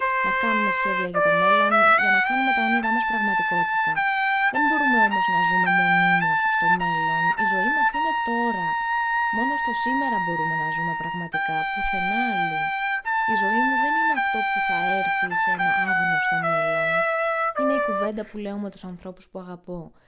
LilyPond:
\new Staff \with { instrumentName = "trumpet" } { \time 4/4 \tempo 4 = 106 c''2 d''4 e''8 fis''8 | g''4 a''2 g''4 | a''4 ais''4 g''4 a''4 | ais''4 a''4 ais''2~ |
ais''1 | g''2. a''4~ | a''4 g''2 a''8 g''8 | fis''4 e''2 d''4 | }